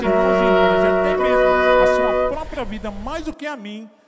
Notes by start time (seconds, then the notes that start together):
0.00 F#3 F#4 A#4 E5
1.16 B3 B4 D#5